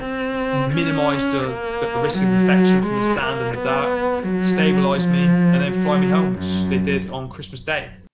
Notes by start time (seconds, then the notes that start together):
0.00 C4
0.72 C#4
1.43 A#3
2.14 F#3
2.82 G#3
3.18 A#3
3.54 B3
4.23 F#3
4.97 F3
5.66 F#3
6.35 F#2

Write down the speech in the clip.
minimize the, the risk of infection from the sand and the dirt, stabilize me, and then fly me home, which they did on Christmas Day.